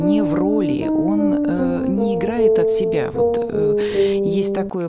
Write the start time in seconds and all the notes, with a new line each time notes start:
0.00 D4
0.81 D#4
1.17 D4
1.57 C4
1.97 A#3
2.36 A3
3.15 A#3
3.51 G#3
3.92 G3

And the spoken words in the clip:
не в роли, он э, не играет от себя. Вот э, есть такое